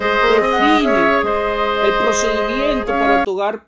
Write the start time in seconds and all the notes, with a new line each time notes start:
0.00 G#3 G#4 C5 D#5
0.21 A#3
0.39 C4 D#5
0.50 F#5
0.58 G#3
0.82 C#4 C#5 E5
1.22 G#3 C5 D#5
2.86 C#4 C#5 F5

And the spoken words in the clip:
Define el procedimiento para otorgar